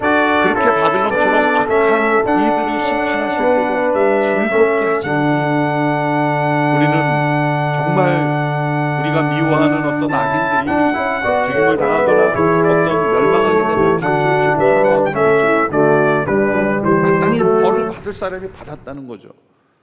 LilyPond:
<<
  \new Staff \with { instrumentName = "trumpet" } { \time 4/4 \tempo 4 = 107 d''4 a'4 d''4 e''4 | fis''2. e''4~ | e''4 fis''2.~ | fis''1~ |
fis''2 a''4 fis''4~ | fis''4 e''8 d''8 cis''8 d''8 cis''4~ | cis''4 fis''4 e''8 fis''16 g''16 e''4 | d''4 b'4 c''4 a'4 | }
  \new Staff \with { instrumentName = "horn" } { \time 4/4 a'1~ | a'2 b'2 | a'1~ | a'1~ |
a'1 | d''8 cis''8 b'8 a'8 gis'4 a'4~ | a'8 g'8 fis'4 b'4 a'8 e'8 | fis'4 d'4 g'4 fis'4 | }
  \new Staff \with { instrumentName = "trombone" } { \time 4/4 fis'4 e'4 d'4 cis'4 | d'1 | cis'4 d'2.~ | d'1~ |
d'2 e'4 d'8 e'8 | fis'4 b4 e'2 | a4 d'2 cis'4 | a4 g2 a4 | }
  \new Staff \with { instrumentName = "tuba" } { \time 4/4 d'4 cis'4 b4 a4 | d'4 cis'4 b4 g4 | a4 d2.~ | d1~ |
d4 d'4 cis'4 d'8 cis'8 | b8 a8 gis8 fis8 e4 a8 g8 | fis8 e8 d4 g4 a4 | d4 g8 fis8 e4 fis4 | }
>>